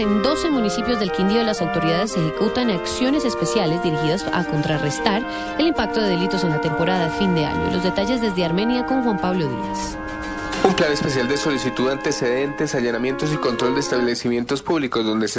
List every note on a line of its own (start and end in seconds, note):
0.00 0.50 C4
0.00 0.49 G4
0.00 0.78 C5
0.00 0.52 D#5
0.49 1.02 F3
0.49 1.02 G#4
0.49 1.05 F5
0.79 1.03 D5
1.03 1.57 D#3
1.03 1.82 A#4
1.03 1.55 D#5
1.03 1.54 G5
1.54 2.08 G3
1.54 2.07 D5
1.54 2.07 F5
1.82 2.08 G#4
2.07 2.34 C4
2.07 2.59 G4
2.07 3.11 C5
2.07 3.13 D#5
2.34 2.60 A#3
2.59 3.12 A3
2.59 4.16 F4
3.11 4.18 A#3
3.11 4.68 A#4
3.11 3.63 D5
3.63 4.16 F5
4.17 4.42 D#4
4.17 5.73 D#4
4.17 5.21 G5
4.42 4.68 D4
4.70 4.96 C4
4.70 5.74 C5
4.96 5.21 A#3
5.21 5.72 G#3
5.21 8.34 F5
5.72 8.32 A#3
5.72 8.34 D4
5.72 9.91 A#4
8.34 13.05 D#4
8.34 9.40 D#4
8.34 9.38 G5
9.40 9.92 G3
9.40 9.90 A#5
9.90 13.05 G#3
9.90 13.03 C5
9.90 13.55 G#5
13.03 13.29 C#4
13.03 14.09 F4
13.03 13.81 C#5
13.29 13.55 C4
13.56 13.82 A#3
13.56 13.82 A#5
13.81 14.08 C#4
13.81 14.07 C5
13.81 14.08 G#5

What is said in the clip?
En 12 municipios del Quindío, las autoridades ejecutan acciones especiales dirigidas a contrarrestar el impacto de delitos en la temporada de fin de año. Los detalles desde Armenia con Juan Pablo Díaz. Un plan especial de solicitud de antecedentes, allanamientos y control de establecimientos públicos donde se